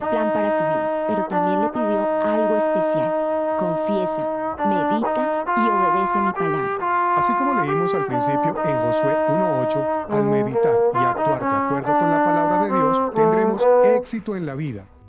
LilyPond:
\new Staff \with { instrumentName = "trombone" } { \time 4/4 \tempo 4 = 137 dis'2. d'4 | dis'1~ | dis'2~ dis'8 d'4 dis'8~ | dis'8 f'2 g'4 f'8~ |
f'4. g'4 d'4 dis'8~ | dis'2. gis4 | ais4 f'8 dis'8 cis'4 d'4~ | d'4 c'4 a4 b4 | }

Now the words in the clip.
plan para su vida, pero también le pidió algo especial. Confiesa, medita y obedece mi palabra. Así como leímos al principio en Josué 1.8, al meditar y actuar de acuerdo con la palabra de Dios, tendremos éxito en la vida.